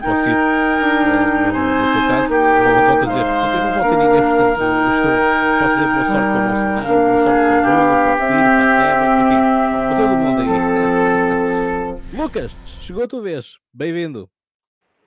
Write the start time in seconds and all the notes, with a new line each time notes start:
0.00 D#4 A#4 G5
0.79 D4
1.52 C4 C5 G#5
2.28 A#3 G4 G5
3.05 G#3 C5 F5
3.81 A#3 D4 A#4
4.54 D#3 D#4 G5
6.06 G3
6.83 A#3 D4 F5
7.25 G#4
7.62 B3 G4
8.18 C4 E5
9.70 C3
10.45 F3 A4